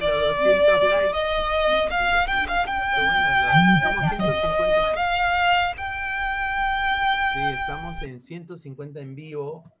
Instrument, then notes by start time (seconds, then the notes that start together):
violin
0.00 D5
1.12 D#5
1.90 F5
2.27 G5
2.48 F5
2.66 G5
4.19 D#5
4.96 F5
5.77 G5